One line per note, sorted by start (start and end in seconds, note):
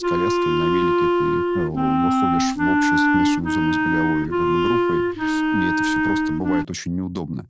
0.00 1.71 F4
1.72 2.55 C4
2.55 3.41 D4
3.41 4.27 D#4
4.28 5.14 F4
5.15 6.41 D#4
6.41 6.62 D4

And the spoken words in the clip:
с коляской или на велике, ты э, выходишь в общую смешанную зону с беговой как бы группой, и это все просто бывает очень неудобно.